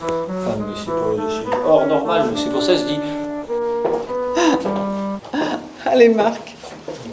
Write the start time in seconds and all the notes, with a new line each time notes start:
0.00 E3
0.27 F#3
0.58 G#3
0.85 E3
1.16 A3
1.43 B3
1.75 C#4
2.03 A3
2.32 D4
3.47 A#3
4.05 B3
4.63 G3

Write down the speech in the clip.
Enfin, mais c'est pas. C'est hors normal, mais c'est pour ça que je dis. Allez, Marc.